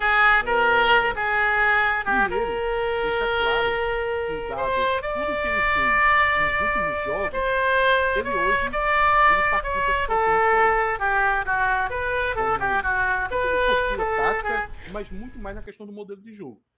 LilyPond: \new Staff \with { instrumentName = "oboe" } { \time 4/4 \tempo 4 = 131 gis'4 ais'4. gis'4.~ | gis'8 g'8 ais'2.~ | ais'2 c''4 d''4~ | d''1 |
c''2 cis''4 d''4~ | d''4 cis''4 a'2 | g'4 fis'4 b'4 a'8 g'8 | fis'4 b'4. a'4 gis'8 | }